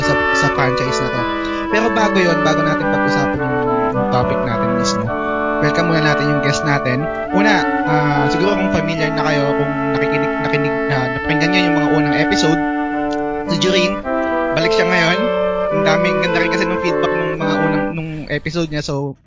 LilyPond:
<<
  \new Staff \with { instrumentName = "flute" } { \time 4/4 \tempo 4 = 107 d''2. cis''4 | d''4 b'4 a'4 b'4 | cis''4 d''2.~ | d''8 e''8 fis''2 e''4~ |
e''1 | fis''1 | d''4 e''2 d''4~ | d''4 c''2 b'4 | }
  \new Staff \with { instrumentName = "oboe" } { \time 4/4 a'4 b'2 a'4~ | a'4 g'4 fis'8 e'8 d'4 | e'4 fis'2.~ | fis'8 g'8 a'4 b'2 |
a'1~ | a'1 | b'4 g'4 c''2 | b'2 a'4 g'4 | }
  \new Staff \with { instrumentName = "clarinet" } { \time 4/4 fis'2 e'2 | d'2~ d'8 c'8 b8 a8 | g4 a2.~ | a4 d'2. |
cis'1 | d'1~ | d'4 e'4 a'2 | g'8 fis'8 e'4 fis'4 d'4 | }
  \new Staff \with { instrumentName = "bassoon" } { \time 4/4 d'8 cis'8 b8 a8 gis4 a8 g8 | fis4 g4 d4 g8 fis8 | e4 d2.~ | d4 d'8 cis'8 b8 a8 g4 |
a1 | d'2. d4 | g4 c'8 b8 a4 fis4 | g4 a4 d4 g4 | }
>>